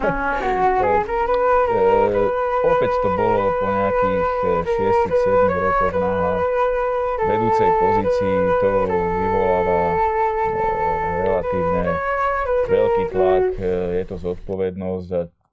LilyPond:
\new Staff \with { instrumentName = "flute" } { \time 4/4 \tempo 4 = 142 cis'4 fis'4 gis'8 ais'8 b'4 | ais'4 b'2~ b'8 ais'8 | b'2. ais'4 | b'4 cis''4 b'2~ |
b'4 a'2 b'4~ | b'4 a'2.~ | a'2. b'4 | cis''4. b'8 ais'4 fis'4 | }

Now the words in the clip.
e, e, opäť to bolo po nejakých 6-7 e, rokoch na vedúcej pozícii. To vyvoláva relatívne veľký tlak, je to zodpovednosť a